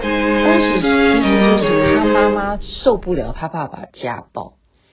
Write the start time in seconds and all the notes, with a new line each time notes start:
0.00 G#3 D#4 C5 G#5
0.81 C#4 G#4 F5
1.21 G3 A#4 D#5
1.40 A#3
1.61 D#3 D#4 G#4 C#5
1.81 G4
2.00 G#3 G#4 C5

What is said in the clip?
当时其实就是他妈妈受不了他爸爸家暴。